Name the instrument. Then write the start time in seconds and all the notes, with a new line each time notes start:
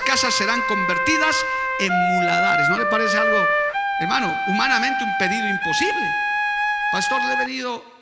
trumpet
0.00 C5
1.88 F5
2.77 D5
3.73 G5
5.60 G#5